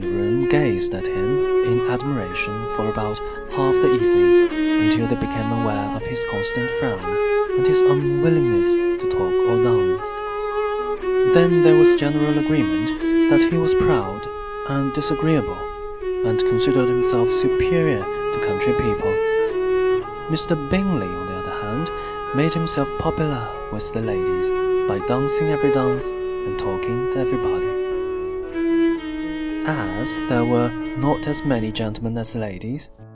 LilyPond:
\new Staff \with { instrumentName = "viola" } { \time 4/4 \tempo 4 = 60 f'4 fis'4 gis'4. fis'8 | f'8 dis'8 cis'4 ais'4 gis'8 fis'8 | f'4 fis'4 gis'4 fis'8 f'8 | dis'4 e'8 fis'8 gis'2 |
fis'2 gis'4 a'8 fis'8 | gis'1 | fis'4 gis'4 fis'2~ | fis'8 e'8 dis'2. | }